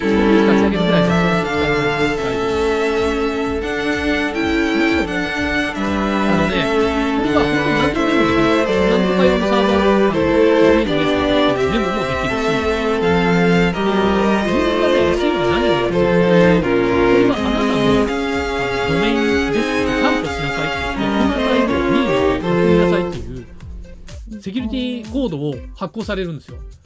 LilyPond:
<<
  \new Staff \with { instrumentName = "violin" } { \time 4/4 \tempo 4 = 83 a'4 d''8 e''8 f''4 e''4~ | e''4 fis''4 g''4 fis''4 | e''2 fis''4 e''4 | d''2 c''4 d''4 |
e''2 f''4 dis''4~ | dis''4 d''4 c''4 ais'4 | dis''4 f''4. fis''8 gis''8 fis''8 | f''4 dis''4 cis''4 c''4 | }
  \new Staff \with { instrumentName = "violin" } { \time 4/4 e'4 a'2.~ | a'1 | b'4 a'4. b'8 c''4~ | c''4 b'4 a'4 g'4~ |
g'4 a'2 ais'4 | c''4 ais'4 a'4 f'4 | gis'1~ | gis'4 ais'8 c''8 f'8 g'8 a'4 | }
  \new Staff \with { instrumentName = "viola" } { \time 4/4 cis'4 d'2 cis'4~ | cis'4 d'4 e'4 d'4~ | d'4 cis'4 d'4 e'4 | a'8 fis'8 g'4 e'4 d'4 |
c'2. g'4 | f'2~ f'8 dis'8 cis'4 | c'4 cis'2 dis'4 | cis'4. c'8 cis'8 dis'8 f'4 | }
  \new Staff \with { instrumentName = "cello" } { \time 4/4 g4 f4 d4 a4~ | a4 d'4 cis'4 d'4 | g4 a4 d4 a4 | fis4 g4 a4 b4 |
c'4 a4 f4 g4 | a4 ais4 f4 ais,4 | gis4 cis'2 c'4 | cis'4 g8 a8 ais4 f4 | }
>>